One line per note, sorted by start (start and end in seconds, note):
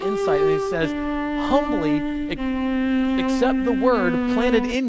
0.00 0.79 G4
0.81 2.36 D4
2.36 3.93 C4
3.93 4.72 B3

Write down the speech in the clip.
insight. And he says, Humbly accept the word planted in